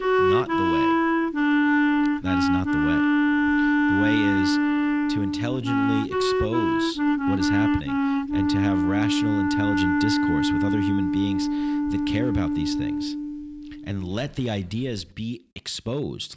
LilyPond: \new Staff \with { instrumentName = "clarinet" } { \time 4/4 \tempo 4 = 136 fis'4 e'2 d'4~ | d'4 cis'4 d'2~ | d'1~ | d'8. cis'4 fis'4 e'4 d'16~ |
d'16 cis'8 d'4 cis'4 d'4~ d'16~ | d'1~ | d'1~ | d'1 | }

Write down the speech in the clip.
not the way. That is not the way. The way is to intelligently expose what is happening and to have rational, intelligent discourse with other human beings that care about these things and let the ideas be exposed.